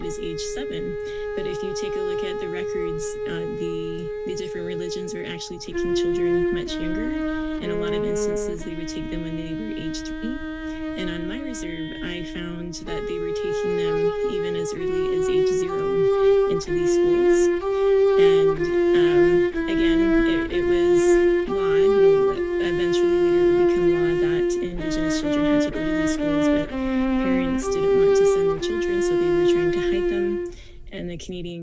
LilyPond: \new Staff \with { instrumentName = "viola" } { \time 4/4 \tempo 4 = 63 gis'1~ | gis'2 f'4 dis'4 | gis4 dis'2.~ | dis'4. gis'2 fis'8~ |
fis'8 g'4 f'4 g'4 f'8~ | f'8 e'4 f'4 g'4 f'8~ | f'2 dis'8 d'8 dis'8 d'8 | c'4 g'4 f'2 | }